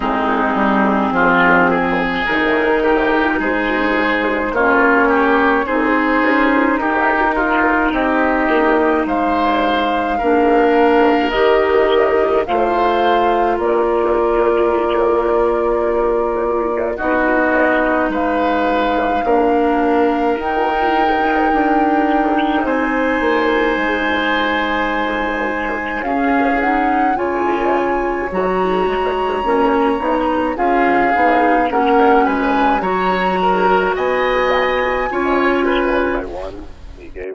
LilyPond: <<
  \new Staff \with { instrumentName = "flute" } { \time 4/4 \tempo 4 = 53 gis'2 ais'4 c''4 | cis''4 c''4 ais'4 dis''4 | f''2 dis''4 f''4 | d''2. dis''4 |
f''2 g''2 | gis''2. f''8 fis''8 | gis''4 ais''2 f''4 | fis''8 gis''8 ais''4 gis''2 | }
  \new Staff \with { instrumentName = "oboe" } { \time 4/4 dis'4 f'8 gis'4 g'8 gis'4 | f'8 g'8 gis'4 g'8 f'8 g'4 | c''4 ais'2 c''4 | ais'2. fis'4 |
b'4 ais'2. | c''2. gis'4 | cis''2. gis'4 | ais'8 b'8 cis''8 ais'8 dis''4 cis''8 b'8 | }
  \new Staff \with { instrumentName = "clarinet" } { \time 4/4 c'2 dis'2 | cis'4 dis'2.~ | dis'4 d'4 g'4 f'4~ | f'2. dis'4~ |
dis'4 d'4 dis'2~ | dis'2. cis'8 dis'8 | f'4 fis'4 cis'8 dis'8 f'8 dis'8 | cis'4 fis'2 f'4 | }
  \new Staff \with { instrumentName = "bassoon" } { \time 4/4 gis8 g8 f4 dis4 gis4 | ais4 c'8 cis'8 dis'4 c'8 ais8 | gis4 ais4 dis4 a4 | ais2. b4 |
gis4 ais4 dis'4 d'4 | c'8 ais8 gis2 cis'4 | cis4 fis8 gis8 ais8 b8 cis'8 b8 | ais8 gis8 fis4 b4 cis'4 | }
>>